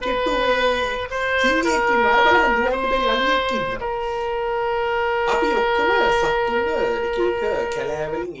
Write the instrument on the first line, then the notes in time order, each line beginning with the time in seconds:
oboe
0.00 B4
1.10 C5
1.64 A#4
2.71 C5
3.80 A#4